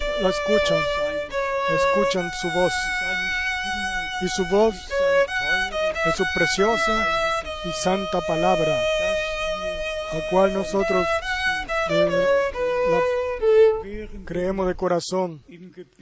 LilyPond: \new Staff \with { instrumentName = "violin" } { \time 4/4 \tempo 4 = 139 d''2. cis''4~ | cis''4 fis''2.~ | fis''2.~ fis''16 cis''8.~ | cis''16 fis''4 dis''8 e''8 fis''4 e''8.~ |
e''4~ e''16 dis''2~ dis''8.~ | dis''1~ | dis''4 e''4 fis''4 e''8 d''8 | cis''4 b'2 a'4 | }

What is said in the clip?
lo escuchan, escuchan su voz. Y su voz es su preciosa y santa palabra, a cual nosotros de- la creemos de corazón.